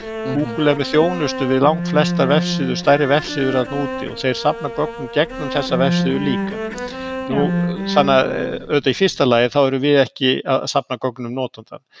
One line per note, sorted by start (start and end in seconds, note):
0.00 0.40 A3
0.40 0.80 A#3
0.80 1.62 C4
1.62 2.84 F3
2.85 3.26 F4
3.27 3.65 D4
3.65 4.06 C4
4.09 5.30 A#3
5.30 5.69 C4
5.69 6.10 F3
6.12 6.51 G3
6.51 6.71 A3
6.73 6.91 B3
6.91 7.32 C4
7.35 7.75 F3
7.75 8.16 G3
8.17 8.58 C3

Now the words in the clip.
Mhm. Google er með þjónustu við langt flestar vefsíður, stærri vefsíður að núti og þeir safna gögnum gegnum þessa vefsíður líka. Nú, þannig að eh, auðvitað í fyrsta lagi þá eru við ekki að safna gögnum notandan.